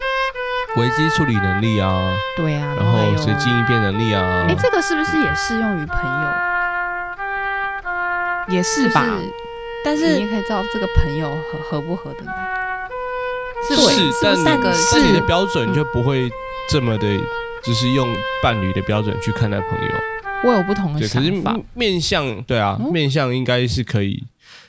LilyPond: \new Staff \with { instrumentName = "oboe" } { \time 4/4 \tempo 4 = 92 c''8 b'8 a'4 g'8 c''4. | b'4 g'4 a'4 g'4~ | g'4 f'2 g'4 | f'4 a'4 ais'2~ |
ais'2~ ais'8. fis'4 b'16~ | b'8. ais'2.~ ais'16~ | ais'4 c''4 ais'4 c''4~ | c''4 ais'4 a'4 g'4 | }